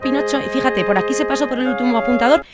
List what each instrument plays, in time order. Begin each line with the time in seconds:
0.00 tuba G#3, trombone G#4, horn C5, trumpet D#5
1.62 tuba C#4, horn C#5, trumpet F5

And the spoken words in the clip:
Pinocho. Y fíjate, por aquí se pasó por el último apuntador